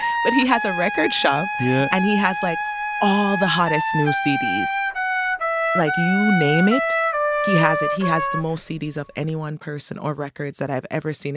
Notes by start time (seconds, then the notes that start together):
0.00 A#5
0.49 G#5
3.65 A5
4.06 G5
4.94 F#5
5.39 E5
5.85 F#5
6.70 E5
7.12 D5
8.00 C#5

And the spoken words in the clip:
but he has a record shop Yeah, and he has like all the hottest new CDs. Like you name it, he has it. He has the most CDs of any one person or records that I've ever seen